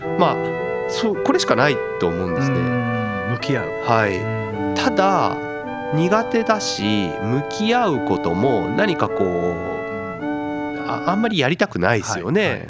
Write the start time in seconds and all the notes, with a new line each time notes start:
0.00 E3 B3 G4 E5
0.56 F#3 A4
1.13 G3 G4 B4
1.69 A3
2.26 B3 F#4 D5
3.39 C#4 E4 A4 E5
4.52 D4 F#5
5.62 B3 B4 G5
6.78 C#4 E4 A4
7.92 D4 F#5
9.04 A3 C#4 E5
10.18 D4 F#5
10.74 C#4